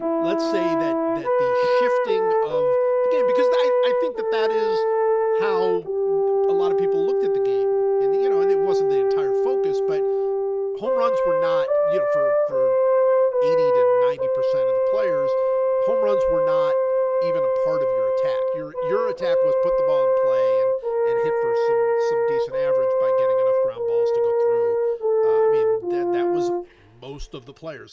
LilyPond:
\new Staff \with { instrumentName = "horn" } { \time 4/4 \tempo 4 = 72 e'4. b'4 a'8 b'4~ | b'4 a'2 g'4~ | g'1~ | g'4 c''4 d''4 c''4 |
b'4 c''2.~ | c''2~ c''8 b'8 c''4~ | c''4 ais'2 c''4~ | c''8 ais'4. a'4 f'4 | }